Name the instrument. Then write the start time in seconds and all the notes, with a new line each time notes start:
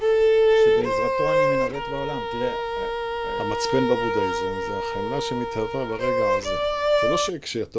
violin
0.00 A4
0.84 C5
1.73 A#4
5.99 C5
6.44 D5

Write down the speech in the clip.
שבעזרתו אני מנווט בעולם. תראה, המצפן בבודהיזם זה החמלה שמתהווה ברגע הזה. זה לא שכשאתה